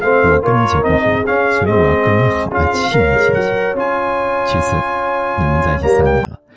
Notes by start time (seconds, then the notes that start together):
0.00 A3 C4 C5 F5
0.42 A#3 F4 A#4 C#5
0.82 C4 D#4 D#5
1.02 G#4
1.26 C#4 F5
1.66 G#3 C4 D#5
2.50 C#4 F4 F5
2.72 C4
2.91 A#3 A#4 C#5
3.14 G#3
3.34 F#3 F#5
3.74 C#4 F4 G#5
5.81 G3 A#3 A#5
6.05 G5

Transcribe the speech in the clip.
我跟你姐不好了，所以我要跟你好来气你姐姐。其次，你们在一起三年了，